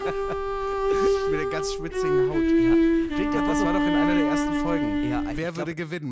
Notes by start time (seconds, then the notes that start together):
0.00 G4
1.91 F#4
2.33 E4
3.09 D4